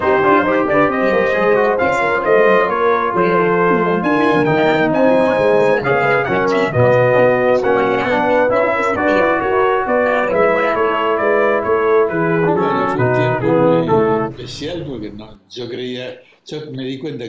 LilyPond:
<<
  \new Staff \with { instrumentName = "trumpet" } { \time 4/4 \tempo 4 = 134 c''4. d''8 dis''2 | f''4 dis''4 cis''4 c''4~ | c''4 gis''4 g''4 gis''4~ | gis''4 f''4 fis''8 e''8 dis''4~ |
dis''4 fis''2 e''4 | d''4 cis''4 d''4 e''4 | cis''4 d''4 cis''4 b'4 | a'4 b'4 gis'4 a'4 | }
  \new Staff \with { instrumentName = "horn" } { \time 4/4 g'4 c''8 b'8 c''2~ | c''8 ais'8 c''4 ais'4 a'4~ | a'4 ais'2 c''4~ | c''4 cis''8 b'8 ais'4 fis'4~ |
fis'2 b'4. ais'8 | b'4 ais'4 b'2 | a'4 b'4 a'4 gis'4~ | gis'8 fis'4. e'2 | }
  \new Staff \with { instrumentName = "trombone" } { \time 4/4 dis'8 f'8 g'2 gis'8 fis'8 | f'1~ | f'2 dis'2~ | dis'4 gis'4 cis'4 b4~ |
b4 cis'4 d'4 e'4 | fis'2. e'4~ | e'2.~ e'8. d'16 | cis'4 dis'4 b4 a4 | }
  \new Staff \with { instrumentName = "tuba" } { \time 4/4 c'8 d'8 dis'8 d'8 c'8 ais8 gis4 | cis'4 a4 ais4 f4~ | f4 d'4 dis'4 c'4 | gis4 cis4 fis4 b,4 |
b4 ais4 b4 cis'4 | d'8 e'8 fis'4 b4 gis4 | a4 gis4 a4 e4 | fis4 b,4 e4 cis4 | }
>>